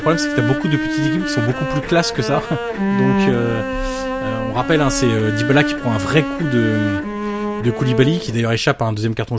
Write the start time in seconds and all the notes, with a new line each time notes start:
0.00 D4
0.61 D#4
1.20 D4
1.51 C4
1.85 A#3
2.17 A3
2.43 A#3
2.77 G3
3.33 C4
4.58 C#4
5.20 D4
5.79 C#4
6.42 D4
7.02 G#3
7.64 A3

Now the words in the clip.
problème c'est que t'as beaucoup de petites équipes qui sont beaucoup plus classes que ça. Donc euh, on rappelle, hein, c'est Dybala qui prend un vrai coup de de Koulibaly qui d'ailleurs échappe à un deuxième carton